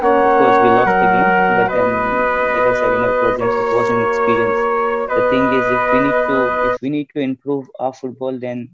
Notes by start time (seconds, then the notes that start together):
0.00 A#3 C#4 C#5 F#5
0.85 F#3 F#4 A#4
1.67 B3 B4 D#5
3.39 A#3 C#5
5.08 B3 B4 D#5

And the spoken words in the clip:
of course we lost the game, but then like I said, you know, it wasn't it was an experience. The thing is, if we need to if we need to improve our football, then